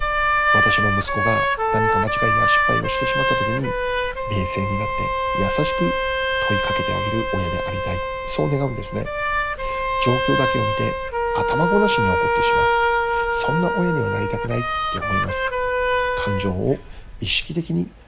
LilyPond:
\new Staff \with { instrumentName = "oboe" } { \time 4/4 \tempo 4 = 116 d''2 cis''4 a'4 | d''4. c''4. b'4 | c''1~ | c''1~ |
c''4. d''4 c''4.~ | c''4. ais'2~ ais'8~ | ais'1 | dis''4 d''8 c''8 b'2 | }